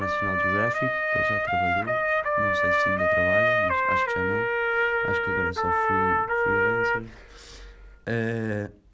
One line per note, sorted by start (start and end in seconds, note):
0.00 0.73 D5
0.73 1.46 D#5
1.46 1.84 F5
1.86 2.23 D#5
2.24 2.97 D5
2.97 3.69 D#5
3.69 4.06 C5
4.06 5.55 A#4
5.56 6.28 A4
6.28 7.02 A#4